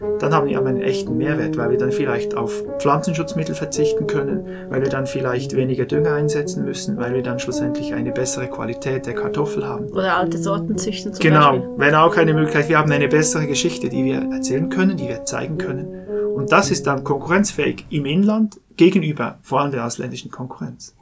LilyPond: \new Staff \with { instrumentName = "tuba" } { \time 4/4 \tempo 4 = 112 gis4 g4 dis4 gis4~ | gis4 cis'2 a8 gis8 | fis4 cis'4 cis4 a4 | fis4 b8 cis'8 d'4 cis'4~ |
cis'4 gis4. fis8 e4 | fis4 b4 ais8 gis8 ais4 | b2 c'2 | cis'4 fis4 gis4 cis4 | }